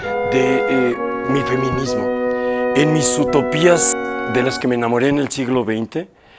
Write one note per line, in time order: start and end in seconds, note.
0.00 0.95 G#3
0.00 0.92 B3
0.00 0.92 G#4
0.00 0.91 F5
0.91 1.84 A#3
0.91 1.84 C#4
0.91 4.61 F#4
0.91 1.83 C#5
1.84 3.68 B3
1.84 3.69 B3
1.84 3.23 D#5
3.26 3.71 E5
3.68 4.60 A#3
3.68 4.61 C#4
3.68 4.61 F#5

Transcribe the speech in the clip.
de eh, mi feminismo. En mis utopías de las que me enamoré en el siglo XX,